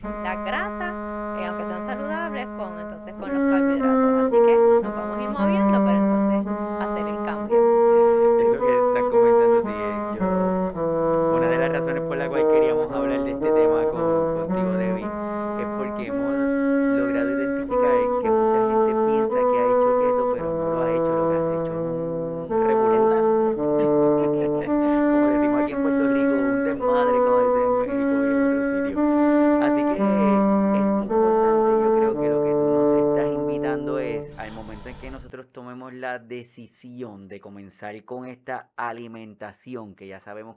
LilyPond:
\new Staff \with { instrumentName = "bassoon" } { \time 4/4 \tempo 4 = 56 gis2. cis'8 c'8 | ais8 gis8 g4 gis4 ais4 | b8 ais8 gis8 fis8 e4. dis8 | cis8 dis8 e8 fis8 gis4 cis'4~ |
cis'8 b8 a4 b4 e4~ | e4 a4 d4 d'4 | cis'4 b4 cis'4 d'4 | g4 a4 d2 | }